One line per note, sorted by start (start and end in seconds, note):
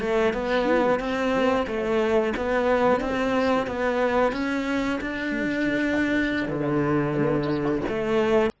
0.00 0.33 A3
0.33 0.99 B3
0.99 1.66 C4
1.66 2.33 A3
2.36 3.00 B3
3.00 3.67 C4
3.67 4.32 B3
4.32 4.99 C#4
5.01 6.48 D4
6.48 7.82 D3
7.88 8.50 A3